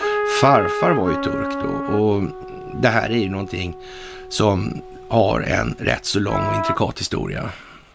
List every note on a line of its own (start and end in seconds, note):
0.00 1.00 G#4
1.03 2.02 C#4
2.02 6.27 F#4
6.27 6.77 E4